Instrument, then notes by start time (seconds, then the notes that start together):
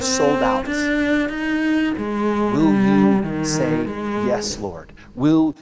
cello
0.00 C4
0.65 D4
1.29 D#4
1.97 G#3
2.59 G3
3.23 D#3
3.85 G#3